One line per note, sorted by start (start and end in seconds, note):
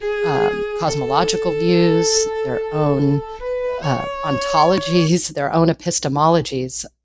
0.00 0.85 G#4
0.86 3.39 A4
3.39 3.81 B4
3.81 5.08 C#5